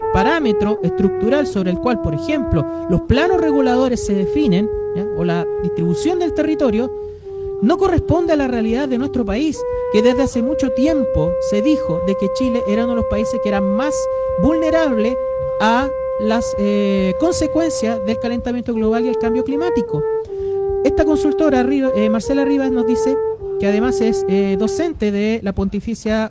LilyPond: \new Staff \with { instrumentName = "horn" } { \time 4/4 \tempo 4 = 77 a'8 gis'8 fis'4 e'2 | a'4 gis'2.~ | gis'4~ gis'16 g'2~ g'8.~ | g'16 b'4 c''2~ c''8.~ |
c''1~ | c''1 | a'4 ais'8 a'8 g'2 | c''8 ais'8 a'4 g'2 | }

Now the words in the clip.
parámetro estructural sobre el cual, por ejemplo, los planos reguladores se definen, o la distribución del territorio, no corresponde a la realidad de nuestro país, que desde hace mucho tiempo se dijo de que Chile era uno de los países que era más vulnerable a las eh, consecuencias del calentamiento global y el cambio climático. Esta consultora, eh, Marcela Rivas, nos dice que además es eh, docente de la Pontificia